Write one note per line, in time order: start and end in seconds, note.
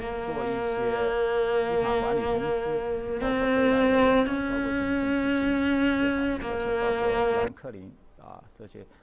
0.00 3.20 A#3
3.20 4.26 C4
4.26 6.40 C#4
6.40 7.48 A#3